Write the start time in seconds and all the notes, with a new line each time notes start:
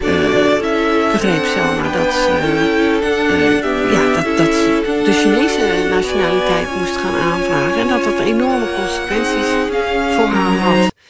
0.00 D4 F#4 A4 D5
0.59 C#4 E4 E5
1.18 C4 D4 F#5
1.81 B3 B4 G5
2.42 C#4 E4 A4
3.01 D4 F#5
3.62 B3 G4 E5
4.23 C#4 E4 A4
4.83 D4 F#5
5.45 F#4
6.02 B3 D5 G#5
6.64 C#4 F4 C#5
8.46 A#3 F#5
9.09 C4 D#4 G#4
9.68 C#4 F5
10.30 F#3 A#4 A#5
10.59 D#4 C5